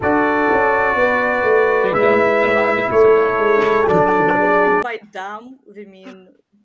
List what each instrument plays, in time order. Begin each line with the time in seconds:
0.00 tuba D4, trombone F#4, horn A4, trumpet D5
0.52 tuba C#4
0.95 tuba B3, horn B4
1.43 tuba A3
1.91 tuba G#3, trombone E4, trumpet E5
2.91 tuba A3, horn A4, trumpet C#5
3.38 tuba G#3
3.87 tuba F#3, trombone D4, trumpet D5
4.35 horn G#4